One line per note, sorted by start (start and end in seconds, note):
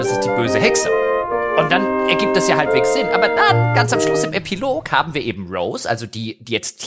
0.00 0.42 G3
0.00 0.46 D4
0.00 0.45 B4
0.00 0.24 G5
0.26 0.44 F5
0.43 0.64 C4
0.43 0.87 D#4
0.43 0.85 G4
0.43 1.27 D#5
0.67 0.82 A#3
0.82 1.24 A3
0.82 1.27 C5
0.90 1.71 F4
1.27 1.68 A#3
1.27 1.47 A#4
1.27 1.70 D5
1.47 1.68 G#4
1.68 2.62 C4
1.68 3.47 D#4
1.68 2.63 G4
1.68 2.63 C5
2.63 3.07 A3
2.63 3.04 C5
2.63 3.89 F5
3.04 3.48 A#3
3.04 3.66 A#4
3.47 3.90 A#2
3.47 3.87 D4
3.70 3.88 G#4
3.87 4.32 D#3
3.87 4.29 A#3
3.87 4.30 G4
3.87 4.34 D#5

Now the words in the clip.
es ist die böse Hexe. Und dann ergibt das ja halbwegs Sinn. Aber dann, ganz am Schluss im Epilog, haben wir eben Rose, also die, die jetzt